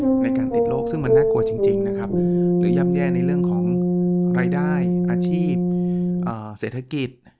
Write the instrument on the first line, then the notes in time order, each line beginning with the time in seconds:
tuba
0.00 C4
0.50 A#3
1.06 A3
1.57 G3
2.11 F3